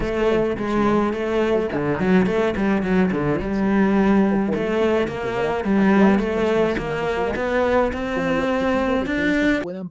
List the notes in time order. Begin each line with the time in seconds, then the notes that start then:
0.00 A3
0.57 G#3
1.13 A3
1.72 D3
1.99 F#3
2.26 A3
2.56 G3
2.82 F#3
3.11 D3
3.39 G3
4.54 A3
5.07 A#3
5.64 G3
6.19 A3
6.77 A#3
7.35 B3
7.92 C4
9.06 D4